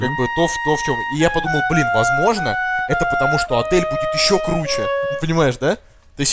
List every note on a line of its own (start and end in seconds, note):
0.00 1.17 A#5
1.18 1.44 G#5
1.44 1.71 F#5
1.71 2.29 F5
2.34 2.89 F#5
2.89 3.47 F5
3.48 4.64 D#5
4.64 5.22 C#5